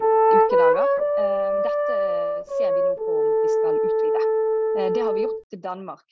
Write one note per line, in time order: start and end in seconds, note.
0.00 0.49 A4
0.49 0.73 B4
0.73 0.98 C#5
0.98 2.47 D5
2.47 2.97 C#5
2.97 5.44 A4